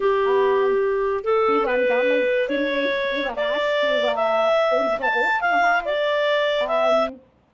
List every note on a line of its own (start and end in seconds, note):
0.00 1.24 G4
1.24 1.66 A4
1.66 2.48 B4
2.48 3.31 C#5
3.35 4.15 D5
4.15 4.98 E5
5.01 5.41 A5
5.41 5.82 F5
5.84 6.67 D5
6.67 7.09 E5